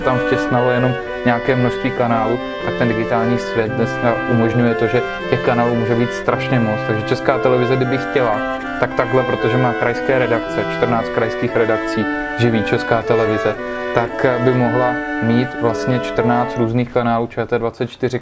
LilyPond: <<
  \new Staff \with { instrumentName = "clarinet" } { \time 4/4 \tempo 4 = 115 b'4 cis''4 d''2 | e''8 d''2~ d''8 c''4~ | c''4 f''4 d''2 | c''2 f''2 |
e''8 f''8 g''4 fis''4. e''8~ | e''4 d''4 e''4 fis''4 | g''8 fis''8 e''4 d''4 e''4 | fis''2 e''2 | }
  \new Staff \with { instrumentName = "oboe" } { \time 4/4 fis'2 b'2 | c''2 b'4 g'4~ | g'4 c''2 b'4 | g'2 c''4 g'4~ |
g'4 c''2 b'4~ | b'2 a'2 | b'4 cis''4 b'4 a'4~ | a'2 b'4 a'4 | }
  \new Staff \with { instrumentName = "cello" } { \time 4/4 d'4 fis'2 g'4~ | g'4 a'4 g'8 f'8 e'4~ | e'4 f'8 g'8 a'4 g'8 f'8 | e'2. d'4 |
c'8 d'8 e'2 dis'4 | g'4 fis'4 e'4 d'4~ | d'4 a'8 g'8 fis'4 e'4 | d'2. cis'4 | }
  \new Staff \with { instrumentName = "tuba" } { \time 4/4 b4 ais4 b4 g4 | c'4 f4 g4 c4 | c'8 ais8 a8 g8 f4 g4 | c2 a4 b4 |
c'4. b8 a4 b4 | e4 b4 cis'4 d'4 | b4 a4 b4 cis'4 | d'2 gis4 a4 | }
>>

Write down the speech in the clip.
tam vtěsnalo jenom nějaké množství kanálů, tak ten digitální svět dneska umožňuje to, že těch kanálů může být strašně moc. Takže Česká televize, kdyby chtěla, tak takhle, protože má krajské redakce, 14 krajských redakcí, živí Česká televize, tak by mohla mít vlastně 14 různých kanálů ČT24,